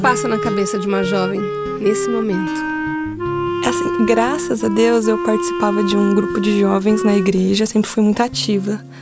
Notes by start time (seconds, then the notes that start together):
0.00 G#4
0.89 A#4
1.34 G#4
1.80 G4
2.27 D#4
3.16 F4
4.56 E4
5.00 F4
6.84 F#4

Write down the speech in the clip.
passa na cabeça de uma jovem nesse momento? Assim, graças a Deus eu participava de um grupo de jovens na igreja, sempre fui muito ativa,